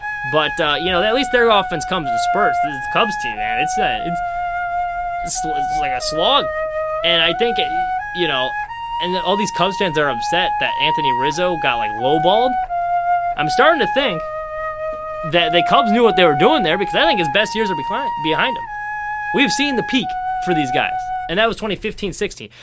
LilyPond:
\new Staff \with { instrumentName = "flute" } { \time 4/4 \tempo 4 = 90 gis''4 fis''2 f''4 | gis''4 fis''4 f''2 | fis''4 dis''4. e''8 fis''4 | gis''4 ais''2 gis''4 |
ais''4 gis''4 fis''4 f''4 | fis''8 gis''8 dis''2 f''4 | fis''4 gis''4 ais''2 | gis''2 fis''2 | }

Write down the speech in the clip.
But uh, you know, at least their offense comes in spurts. This Cubs team, man, it's uh, it's, it's like a slog. And I think you know, and all these Cubs fans are upset that Anthony Rizzo got like lowballed. I'm starting to think that the Cubs knew what they were doing there because I think his best years are behind him. We've seen the peak for these guys. And that was 2015 16.